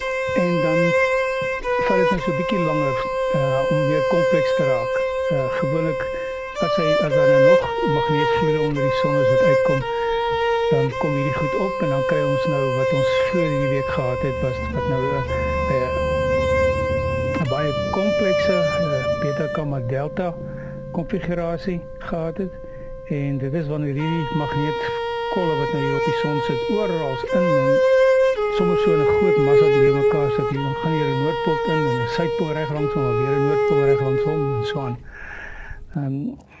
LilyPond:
\new Staff \with { instrumentName = "violin" } { \time 4/4 \tempo 4 = 55 c''4. b'8 c''2~ | c''2 d''8 c''8 ais'4 | c''4 ais'4 c''2~ | c''4. b'8 c''2 |
d''2 c''2~ | c''2 ais'2~ | ais'4 c''4 gis'2 | ais'2 gis'2 | }